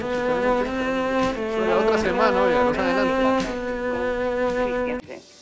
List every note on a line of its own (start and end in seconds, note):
0.00 0.66 B3
0.66 1.34 C4
1.35 2.04 A3
2.05 2.74 B3
2.75 3.44 C4
3.45 5.00 B3